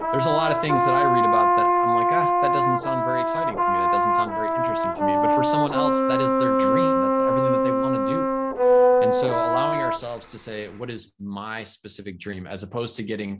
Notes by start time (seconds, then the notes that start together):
0.00 E4
0.68 F4
2.82 E4
3.57 F4
4.27 E4
4.97 D4
5.72 C4
8.56 B3
9.28 E4